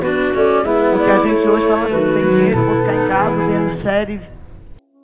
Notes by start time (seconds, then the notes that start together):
0.00 B3 D4 F#4 B4
0.34 A3 C#4 D5
0.62 G#3 B3 E4 E5
0.98 D5
1.25 A3 C#5
1.89 D#3 F#4 B4
2.21 F#3
2.51 B2 B3 E4 A4
2.84 D#4
3.13 E3 E4 G#4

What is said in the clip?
Porque a gente hoje fala assim, não tem dinheiro, vou ficar em casa vendo série.